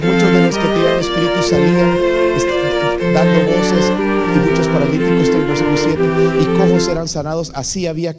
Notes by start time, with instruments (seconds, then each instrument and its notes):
0.00 cello F3, viola C4, violin A4 F5
0.49 cello G3, viola G4, violin A#4 D#5
0.77 cello A3, violin C5
0.98 cello A#3, viola F4, violin D5
1.25 violin A#4
1.48 cello F3, violin A4 C5
1.73 violin A#4
1.97 cello A3, violin C5
2.47 cello A#3, violin D5
2.73 violin A#4
2.98 cello F3, violin A4 C5
3.22 viola D#4
3.46 cello F#3, viola D4, violin D5
3.73 violin C5
3.95 cello G3, violin G4 A#4
4.25 cello F3
4.47 cello E3, viola C4
4.96 cello F3, violin F4 A4
5.24 cello D#3
5.45 cello D3, viola D4, violin A#4
5.95 cello E3, viola C4, violin G4
6.44 cello F3, violin A4
6.73 violin F4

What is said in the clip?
muchos de los que tenían espíritus salían dando voces y muchos paralíticos, estoy en el versículo 7, y cojos eran sanados. Así había